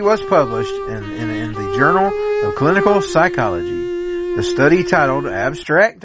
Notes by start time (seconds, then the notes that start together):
0.03 G4
1.01 D#4
1.54 G4
2.05 G#4
2.56 G4
3.06 F4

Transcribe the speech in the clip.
was published in, in, in the Journal of Clinical Psychology. The study titled Abstract